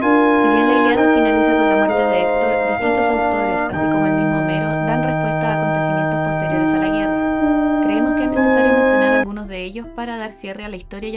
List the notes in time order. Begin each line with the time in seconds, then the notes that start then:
0.00 D4 F4 A#4 G#5
0.95 D#4 G5
1.86 G#3 C5 F5
2.79 A#3 D4 A#4
3.71 D#3 D#4 G5
6.48 D#4
7.38 D4
8.33 C4 C5 G#5